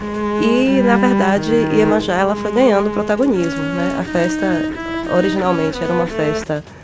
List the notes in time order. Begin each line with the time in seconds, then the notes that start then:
0.00 G#3
0.67 G3
1.35 D#3
1.99 G#3
3.35 C#4
4.05 D#4
4.74 E4
5.06 D#4
5.41 C#4
5.73 B3
6.09 A3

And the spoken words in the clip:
E, na verdade, Iemanjá ela foi ganhando protagonismo. Né? A festa, originalmente, era uma festa